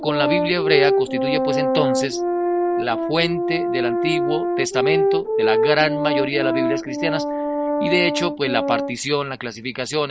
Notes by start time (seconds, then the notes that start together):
0.00 D4
0.54 G4
1.06 C4
2.08 F4
2.87 E4
3.19 F4
4.71 G4
5.25 A4
5.78 D4
6.30 E4
6.85 D4
8.41 C#4